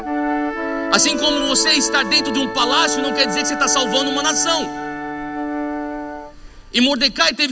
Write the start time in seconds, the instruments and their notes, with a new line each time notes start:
0.00 bassoon D4, clarinet D4, oboe A4, flute F#5
0.52 bassoon C#4, clarinet E4, flute E5
1.01 bassoon G#3, oboe B4, flute D5
1.52 bassoon A3, oboe A4, flute C#5
2.04 bassoon A2
2.55 bassoon D3, clarinet D4, flute F#5
5.33 bassoon D4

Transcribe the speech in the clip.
Assim como você estar dentro de um palácio não quer dizer que você está salvando uma nação. E Mordecai teve